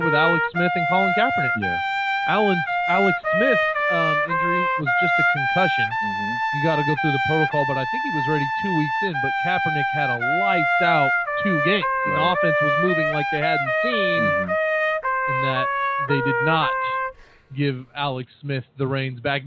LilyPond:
\new Staff \with { instrumentName = "trumpet" } { \time 4/4 \tempo 4 = 112 ais'4 f''2 g''4~ | g''4 f''4 dis''4 d''4 | c''4 f''4 g''4 a''4~ | a''4 g''4 a''2~ |
a''4 g''2 f''4~ | f''4 d''4 c''4 d''4 | dis''8 g''8 f''8 dis''8 d''4 dis''4 | c''4 cis''4 ais'4 c''4 | }